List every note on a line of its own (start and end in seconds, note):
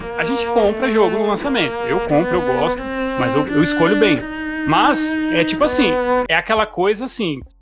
0.00 0.67 A#3
0.67 1.36 A3
1.43 2.09 A#3
2.09 2.77 B3
2.77 3.47 C4
3.48 4.17 D4
4.20 5.59 D#4
5.63 6.26 B3